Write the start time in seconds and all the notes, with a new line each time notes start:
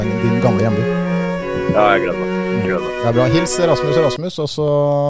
0.00 F#3 F#4 A#4 C#5
0.65 F3 G#4
1.04 A#4
1.39 C#3 F#4 B4
1.76 F4
2.09 F#3 F#4 A#4
2.77 B3 B4 D#5
3.12 E4 C#5
3.30 A#4
3.47 F#4 B4 D#5